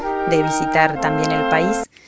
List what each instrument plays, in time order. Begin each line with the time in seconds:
0.00 bassoon D#4, clarinet G4, oboe A#4, flute G5
0.48 clarinet D#4
0.93 bassoon A3, clarinet C4, oboe C5, flute F5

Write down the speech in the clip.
visitar también el país